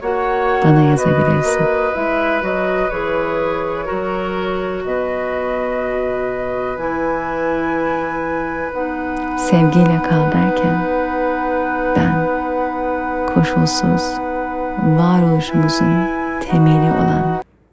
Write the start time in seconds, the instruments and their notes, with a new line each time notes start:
0.00 bassoon A#3, clarinet F#4, oboe C#5, flute F#5
0.96 bassoon B3, oboe B4, flute D#5
1.43 bassoon A#3
1.94 bassoon G#3, clarinet E4, flute E5
2.41 bassoon F#3, clarinet F#4, flute D#5
2.90 bassoon E3, clarinet G#4, flute C#5
3.85 bassoon F#3, clarinet F#4, oboe A#4
4.84 bassoon B2, oboe B4, flute D#5
6.77 bassoon E3, clarinet E4, flute G#5
8.72 bassoon B3, clarinet D#4, flute F#5
15.45 bassoon E4, clarinet E4, flute G#5
16.46 bassoon D#4, clarinet F#4, flute F#5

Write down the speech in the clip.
bana yazabilirsin. Sevgiyle kal derken ben koşulsuz varoluşumuzun temeli olan